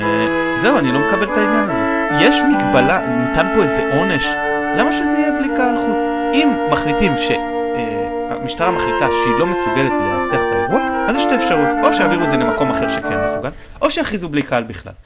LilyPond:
<<
  \new Staff \with { instrumentName = "flute" } { \time 4/4 \tempo 4 = 143 b'2 cis''4 d''4 | e''4 fis''4 g''4 e''4~ | e''2 fis''2~ | fis''4 f''2.~ |
f''1~ | f''8 ais''2 a''4.~ | a''8 g''2 f''4.~ | f''4 e''2 d''4 | }
  \new Staff \with { instrumentName = "oboe" } { \time 4/4 gis'2 a'4 gis'4 | a'2 b'4 a'4~ | a'1~ | a'4 ais'2.~ |
ais'1~ | ais'8 c''4 d''4 c''4 d''8~ | d''4. c''8 ais'8 a'4 g'8 | a'8 ais'8 g'8 ais'8 a'8 g'8 fis'4 | }
  \new Staff \with { instrumentName = "clarinet" } { \time 4/4 e'2. d'4 | e'4 d'2 cis'4~ | cis'2 d'2~ | d'1~ |
d'1~ | d'8 f'2.~ f'8~ | f'4. e'4 f'8 e'8 d'8~ | d'2 cis'4 a4 | }
  \new Staff \with { instrumentName = "bassoon" } { \time 4/4 e2 a4 b4 | cis'4 d'4 g4 a4~ | a2 d2 | d'4 ais2.~ |
ais1~ | ais8 a4 ais4 f'8 e'8 d'8 | c'8 ais4 c'4 d'8 c'8 ais8 | a8 g8 a4 a,4 d4 | }
>>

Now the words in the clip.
זהו, אני לא מקבל את העניין הזה. יש מגבלה, ניתן פה איזה עונש, למה שזה יהיה בלי קהל חוץ? אם מחליטים ש... אה, המשטרה מחליטה שהיא לא מסוגלת לאבטח את האירוע, אז יש שתי אפשרויות, או שיעבירו את זה למקום אחר שכן מסוגל, או שיכריזו בלי קהל בכלל.